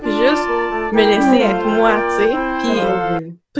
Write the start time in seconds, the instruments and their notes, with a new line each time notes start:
0.00 bassoon D4, clarinet F4, oboe D5, flute A5
0.46 bassoon A#3
0.69 bassoon A3
0.91 bassoon A#3, clarinet E4, oboe G4, flute G5
1.14 bassoon G3
1.37 bassoon A3, clarinet F4, oboe C5, flute F5
1.62 flute G5
1.83 bassoon A#3, oboe D5
2.28 bassoon C4, clarinet E4, oboe C5
2.75 bassoon F3, clarinet A4, flute F5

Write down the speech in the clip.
puis juste me laisser être moi, tu sais. Puis ah